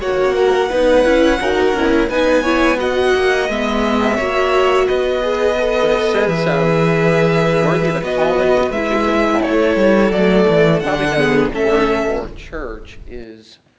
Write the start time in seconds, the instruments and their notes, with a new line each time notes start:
0.00 cello A#3, viola F#4, violin C#5 F#5
0.35 violin A#4
0.69 cello B3, viola D#4, violin B4
1.04 cello C#4, viola E4
1.40 cello D#4, viola F#4, violin A#4
1.72 cello C#4, viola E4
2.09 cello B3, viola D#4, violin B4 G#5
2.42 viola E4, violin C#5
2.78 viola F#4, violin D#5 F#5
3.14 cello A#3
3.48 cello G#3, viola B3, violin E5
4.16 cello A#3, viola F#4, violin C#5
4.86 cello B3, violin B4 D#5
5.21 viola G#4
5.58 viola A4
6.26 cello E3, viola G#4, violin E5
8.02 cello B3, viola F#4, violin D#5
8.70 cello G#3, viola E4, violin E5
9.42 cello A3, violin A4 C#5
9.75 cello G3
10.10 cello F#3, viola A3, violin D5
10.48 cello E3
10.80 cello D3, viola D4, violin F#5
11.16 viola B3, violin G#4
11.52 cello A3, viola C#4, violin A4 E5